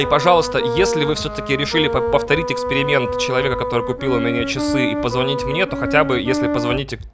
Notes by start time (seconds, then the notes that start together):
0.00 B3
0.57 A#3
1.13 G#3
1.70 A#3
2.27 B3
3.97 C#4
4.54 D4
5.08 B3
5.65 C#4
6.24 D4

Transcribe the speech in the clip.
и, пожалуйста, если вы все-таки решили повторить эксперимент человека, который купил у меня часы, и позвонить мне, то хотя бы, если позвоните,